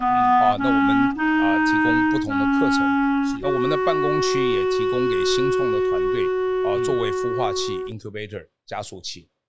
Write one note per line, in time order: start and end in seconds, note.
0.00 0.56 B3
0.56 1.13 C#4
1.15 2.25 D#4
2.25 3.39 C#4
3.40 7.92 F#4